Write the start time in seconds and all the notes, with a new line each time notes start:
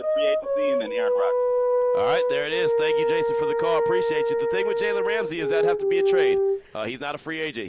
0.00 D#5
0.43 C#5
0.84 B4
2.48 A#4
5.37 G#4
5.78 G4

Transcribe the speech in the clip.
in free agency, and then Aaron Rodgers. All right, there it is. Thank you, Jason, for the call. Appreciate you. The thing with Jalen Ramsey is that'd have to be a trade. Uh, he's not a free agent.